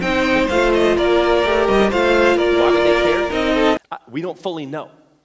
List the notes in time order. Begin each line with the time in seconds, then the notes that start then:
0.00 C4 D#4 C5 G5
0.49 A3 F4 F5
0.73 D#5
0.96 A#3 A#4 D5
1.44 A3 G4
1.67 G3 D#5
1.90 A3 F4 C5 F5
2.35 A#3 A#4 D5
3.29 C4 D#4 D#5
3.54 A4